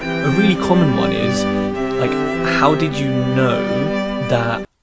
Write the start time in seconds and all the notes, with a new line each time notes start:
0.00 E3 C4 G4 G5
0.28 F3
0.55 G3 D5
1.16 G2 B3
1.73 C3 C4 E5
2.02 D3
2.34 E3
2.62 C3
2.88 G3 B3 D5